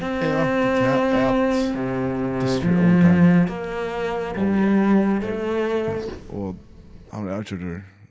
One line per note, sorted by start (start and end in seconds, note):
0.00 1.74 C4
1.74 2.61 C3
2.62 3.47 F3
3.47 4.34 A#3
4.35 5.21 G3
5.21 6.08 A3